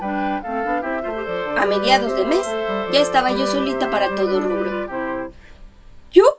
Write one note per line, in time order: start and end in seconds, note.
0.00 0.41 G3
0.00 0.43 D4
0.00 0.41 B4
0.00 0.41 G5
0.42 0.65 A3
0.42 0.63 C4
0.42 0.81 A4
0.42 0.82 F5
0.63 0.83 B3
0.63 0.81 D4
0.81 1.03 C4
0.81 1.01 E4
0.81 1.01 G4
0.81 1.23 E5
1.02 1.26 A3
1.02 1.12 F4
1.02 1.63 C5
1.15 1.23 G4
1.23 1.44 F3
1.23 1.63 A4
1.23 2.04 D5
1.44 1.64 D3
1.63 2.06 G3
1.63 2.46 G4
1.63 2.03 B4
2.04 2.24 C4
2.04 3.26 C5
2.04 2.85 E5
2.24 2.44 B3
2.44 2.65 A3
2.44 3.27 A4
2.67 2.86 G3
2.85 3.26 F3
2.85 3.64 D5
3.26 3.67 G3
3.26 4.29 G4
3.26 3.66 B4
3.64 4.08 C3
3.64 4.26 C5
3.64 4.05 E5
4.08 4.87 G3
4.08 4.89 D5
4.26 4.49 D4
4.26 4.34 B4
4.34 4.44 A4
4.48 4.68 G4
4.48 4.86 B4
4.68 4.88 F4
4.86 5.28 C3
4.86 5.29 E4
4.86 5.27 G4
4.86 5.31 C5